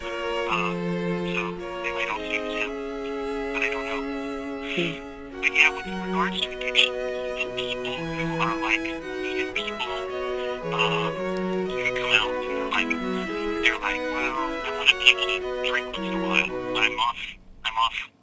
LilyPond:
<<
  \new Staff \with { instrumentName = "violin" } { \time 4/4 \tempo 4 = 113 cis''4 c''2 cis''4 | dis''4 e''2.~ | e''2 fis''2 | dis''2. gis''4~ |
gis''4 fis''4 e''4 dis''4 | cis''2 dis''4 b'4 | e''2 fis''4 e''4 | fis''8 e''8 dis''4 cis''4 b'4 | }
  \new Staff \with { instrumentName = "violin" } { \time 4/4 ais'4 a'2 ais'4 | gis'1~ | gis'2 fis'4 ais'4 | b'1~ |
b'2~ b'8 cis''4 b'8~ | b'4 ais'4 b'4 fis'4 | e'8 fis'8 gis'4 b'8. fis'16 b'4 | cis''4 b'4 ais'4 fis'4 | }
  \new Staff \with { instrumentName = "viola" } { \time 4/4 f'1 | dis'4 cis'2.~ | cis'2. fis'4~ | fis'2. e'4~ |
e'4 fis'4 gis'8 fis'4. | gis'4 fis'2 dis'8 cis'8 | b4 e'4 dis'4 e'8 gis'8 | fis'2 e'4 dis'4 | }
  \new Staff \with { instrumentName = "cello" } { \time 4/4 ais4 f2 ais4 | c'4 cis'2.~ | cis'2 ais4 fis4 | b2 b,4 e4 |
e'4 dis'4 gis8 ais8 b4 | e4 fis4 b,4 b8 a8 | gis8 fis8 gis8 ais8 b4 cis'8 b8 | ais4 b4 fis4 b,4 | }
>>